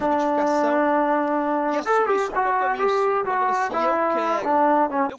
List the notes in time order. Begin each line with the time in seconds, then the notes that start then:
0.00 D4
1.85 A4
2.06 G4
2.35 F#4
2.78 G4
3.25 F#4
3.73 E4
4.43 D4
4.90 C#4